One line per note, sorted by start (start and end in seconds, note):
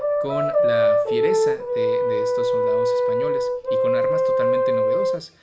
0.00 0.26 D5
0.28 0.54 E5
0.54 1.05 D5
1.05 1.57 A4
1.58 3.63 B4
3.63 5.19 C5